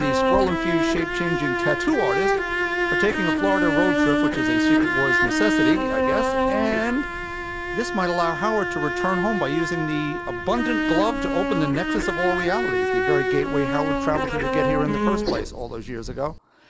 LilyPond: \new Staff \with { instrumentName = "cello" } { \time 4/4 \tempo 4 = 125 c'4 e'4 f'2 | g'4 f'4. dis'8 d'4~ | d'4 dis'4 f'4 dis'4 | c'2 f'2~ |
f'1~ | f'2 dis'4 cis'4~ | cis'8 dis'8 f'4 fis'2 | cis'4. c'16 ais16 c'4 gis4 | }